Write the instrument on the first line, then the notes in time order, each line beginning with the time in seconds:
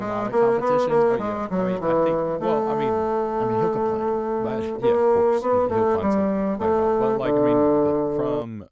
bassoon
0.00 G#3
0.31 A#3
0.60 B3
0.88 A#3
1.18 G#3
1.50 F#3
1.80 E3
2.39 A3
4.81 A#3
5.41 B3
5.68 A3
6.00 G3
6.58 A3
7.22 D3